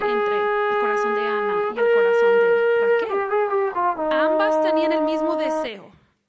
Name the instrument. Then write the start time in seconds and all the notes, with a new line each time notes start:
trombone
0.00 G#4
1.76 A#4
3.09 G4
3.30 G#4
3.49 G4
3.74 F4
3.96 D#4